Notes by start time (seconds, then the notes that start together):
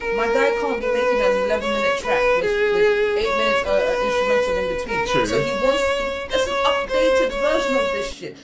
0.00 A#4
0.80 B4
1.60 C#5
2.03 B4
2.41 G#4
3.24 C#5
3.64 B4
4.86 A#4
5.06 B4
5.27 C#5
6.29 C5
6.46 C#5
6.88 C5
7.29 C#5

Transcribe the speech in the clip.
My guy can't be making an 11 minute track with with eight minutes uh, uh, instrumental in between. True. So he wants. He, it's an updated version of this shit.